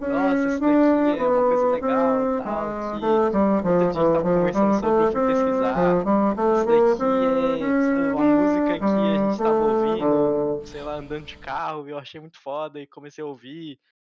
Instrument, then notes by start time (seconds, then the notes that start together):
bassoon
0.00 C#4
0.60 D4
1.17 B3
1.81 C4
2.45 G#3
3.00 A3
3.32 G3
3.63 F3
3.93 E3
4.22 F3
4.53 G3
4.81 A3
5.13 C4
5.74 F3
6.04 G3
6.36 A3
6.65 A#3
6.98 C4
7.58 C#4
8.16 D4
8.80 G3
9.37 A3
9.98 D3